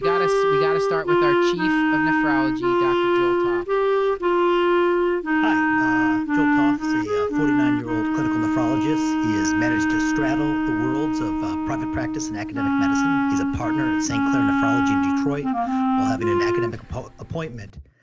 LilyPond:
\new Staff \with { instrumentName = "clarinet" } { \time 4/4 \tempo 4 = 115 g'2 f'4 dis'4~ | dis'4 f'2 g'4 | f'2 dis'2 | d'4 dis'8 gis'8 d'4 dis'4~ |
dis'1~ | dis'1 | cis'2 dis'4 cis'4~ | cis'4. c'16 ais16 c'4 f'4 | }